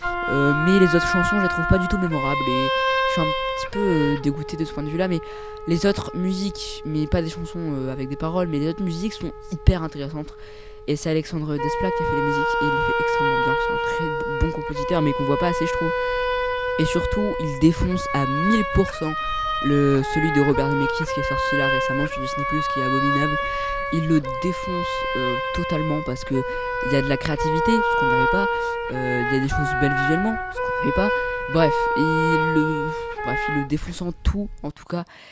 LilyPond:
\new Staff \with { instrumentName = "oboe" } { \time 4/4 \tempo 4 = 57 f'2 c''4. ais'8 | gis'1~ | gis'2. ais'4~ | ais'2 b'2~ |
b'4 cis''4 dis''4 gis'8 ais'8 | c''4 cis''2 c''4~ | c''4 b'4 ais'4. gis'8 | fis'4 b'4 ais'4. gis'8 | }